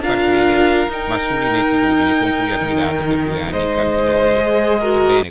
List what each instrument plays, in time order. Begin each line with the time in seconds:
0.00 cello D4, viola F4, violin A#4 F5
0.87 cello D#4, viola D#4, violin G5
2.60 cello D#3
3.51 cello G#3, violin C5 D#5
4.37 viola G#4
4.79 viola F#4, violin A#4